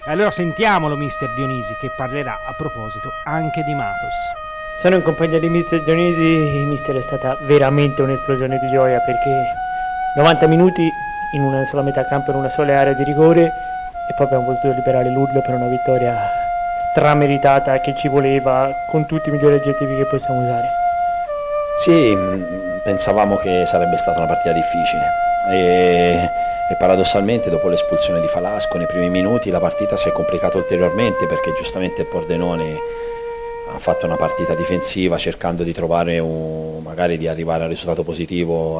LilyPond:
\new Staff \with { instrumentName = "flute" } { \time 4/4 \tempo 4 = 55 dis''2. f''4 | dis''2.~ dis''8. f''16~ | f''8. fis''4 gis''4 fis''4~ fis''16~ | fis''8. f''2.~ f''16~ |
f''4. dis''4 f''4 d''8~ | d''8 dis''4 f''2~ f''8~ | f''4 d''4 dis''4 d''4 | c''4 ais'2 c''4 | }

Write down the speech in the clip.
E allora sentiamolo mister Dionisi che parlerà a proposito anche di Matos. Sono in compagnia di mister Dionisi, mister è stata veramente un'esplosione di gioia perché 90 minuti in una sola metà campo, in una sola area di rigore e poi abbiamo potuto liberare l'Urlo per una vittoria strameritata che ci voleva con tutti i migliori aggettivi che possiamo usare. Sì, mm, pensavamo che sarebbe stata una partita difficile e, e paradossalmente dopo l'espulsione di Falasco nei primi minuti la partita si è complicata ulteriormente perché giustamente il Pordenone ha fatto una partita difensiva cercando di trovare un, magari di arrivare al risultato positivo